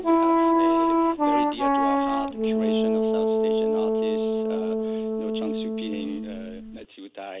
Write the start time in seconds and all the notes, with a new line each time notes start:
0.00 E4
1.15 D4
1.55 C#4
2.31 A3